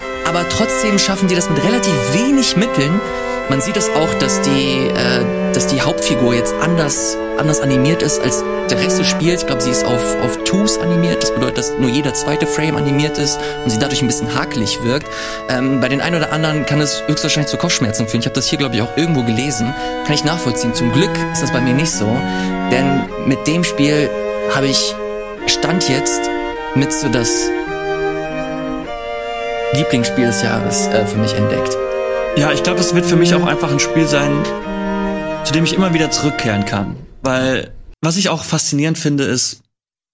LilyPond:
<<
  \new Staff \with { instrumentName = "violin" } { \time 4/4 \tempo 4 = 52 e''4 d''4 e''2 | d''2 cis''4 d''4 | e''4 cis''4 fis''2~ | fis''4 e''2. |
fis''2 gis''4 fis''8 f''8 | dis''2 f''4 g''4~ | g''4 f''4 g''8 f''8 dis''4~ | dis''4 d''4 dis''4 f''4 | }
  \new Staff \with { instrumentName = "violin" } { \time 4/4 c''4 b'4 c''2~ | c''4 b'4 a'2 | b'4 a'2.~ | a'8 b'8 cis''2.~ |
cis''4 b'2 ais'4 | c''2 ais'2 | dis''4 d''2 c''4~ | c''4 ais'2. | }
  \new Staff \with { instrumentName = "viola" } { \time 4/4 g'2. a'4~ | a'4 e'2 fis'4 | e'2 d'2~ | d'4 e'2.~ |
e'4 dis'4 e'8 dis'8 cis'4 | gis'2 f'4 dis'8 f'8 | g'8 c'8 ais'4. gis'8 g'4 | f'2 dis'2 | }
  \new Staff \with { instrumentName = "cello" } { \time 4/4 c'4 g4 c'8 b8 a8 g8 | fis4 gis4 a4 gis8 fis8 | gis4 a4 d2~ | d4 a2. |
ais4 b4 e4 fis4 | gis2 d'4 dis'4 | dis4 ais4 g4 c'8 ais8 | a8 f8 ais8 gis8 g8 dis8 ais,4 | }
>>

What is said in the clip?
aber trotzdem schaffen die das mit relativ wenig Mitteln. Man sieht es auch, dass die, äh, dass die Hauptfigur jetzt anders anders animiert ist als der Rest des Spiels. Ich glaube, sie ist auf, auf Twos animiert. Das bedeutet, dass nur jeder zweite Frame animiert ist und sie dadurch ein bisschen hakelig wirkt. Ähm, bei den einen oder anderen kann es höchstwahrscheinlich zu Kopfschmerzen führen. Ich habe das hier, glaube ich, auch irgendwo gelesen. Kann ich nachvollziehen. Zum Glück ist das bei mir nicht so. Denn mit dem Spiel habe ich Stand jetzt mit so das Lieblingsspiel des Jahres äh, für mich entdeckt. Ja, ich glaube, das wird für mich auch einfach ein Spiel sein, zu dem ich immer wieder zurückkehren kann. Weil, was ich auch faszinierend finde, ist,